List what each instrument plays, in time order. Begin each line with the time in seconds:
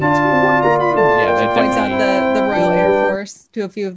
0.00 tuba D4, trombone F4, horn D5, trumpet A5
0.30 tuba C4
0.61 tuba A#3, trumpet A#5
0.79 trumpet B5
0.94 tuba A3, trumpet A5
1.26 tuba A#3, trumpet G5
1.57 tuba C4
1.89 trombone E4, horn C5
2.50 tuba F3, trombone D4, horn B4
2.82 tuba G3